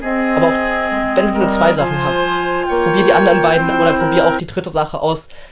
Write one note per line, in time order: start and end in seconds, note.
0.00 1.78 C4
0.00 0.90 C4
0.00 1.32 G#4
0.00 1.77 D#5
0.91 1.35 G#3
1.33 1.77 G3
1.33 1.77 A#4
1.77 2.65 F3
1.77 3.56 F4
1.77 2.65 C5
1.77 2.65 G#5
2.65 3.54 A#3
2.65 3.56 C#5
2.65 4.40 G5
3.54 4.40 C4
3.54 4.40 E4
3.54 3.98 C5
3.98 4.40 A#4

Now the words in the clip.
Aber auch wenn du nur zwei Sachen hast, probier die anderen beiden ja. oder probier auch die dritte Sache aus.